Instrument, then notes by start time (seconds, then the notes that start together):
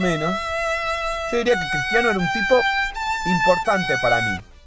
violin
0.00 E5
1.46 F#5
2.18 G5
2.95 A5
3.65 F#5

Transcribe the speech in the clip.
menos, yo diría que Cristiano era un tipo importante para mí.